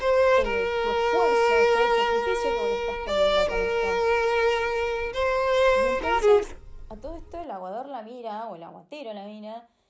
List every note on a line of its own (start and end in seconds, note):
0.00 0.44 C5
0.44 3.06 A#4
3.07 3.48 D5
3.48 5.12 A#4
5.13 6.01 C5
6.03 6.21 A#4
6.21 6.43 G#4